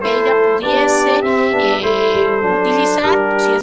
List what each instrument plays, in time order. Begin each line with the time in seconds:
0.00 tuba A3, trombone E4, horn A4, trumpet C5
0.61 tuba B3, trombone D4, horn G4, trumpet D5
1.22 tuba C4, trombone C4, trumpet E5
1.51 tuba B3, trombone D4
1.82 tuba A3, trombone E4, horn A4, trumpet C5
2.14 tuba G3
2.41 tuba F#3, trombone D4
3.01 tuba G3, horn G4, trumpet A#4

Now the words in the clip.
que ella pudiese utilizar, si es